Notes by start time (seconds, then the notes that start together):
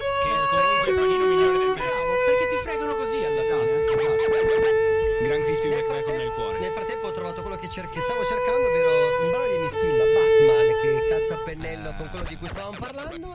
0.00 C#5
0.87 F#4
1.78 B4
2.65 A4
7.95 B4
9.72 A4